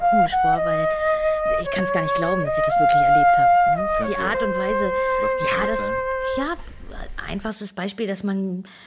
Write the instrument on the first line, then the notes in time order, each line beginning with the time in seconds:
flute
0.00 F5
0.30 F#5
0.56 D#5
1.64 C#5
2.44 D#5
2.69 F5
3.75 D#5
4.02 C#5
4.32 C5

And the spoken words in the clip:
komisch vor, weil ich kann es gar nicht glauben, dass ich das wirklich erlebt habe. Ne? Die Art und Weise, ja, das, erzählen? ja, einfachstes Beispiel, dass man